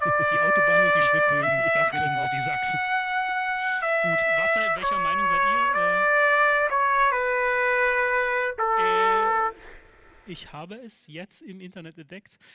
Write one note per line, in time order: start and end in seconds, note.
0.00 1.42 D5
1.42 1.90 E5
1.92 3.81 F#5
3.81 4.77 E5
4.81 5.73 C#5
5.73 6.68 D5
6.70 7.11 C#5
7.11 8.54 B4
8.58 9.54 A4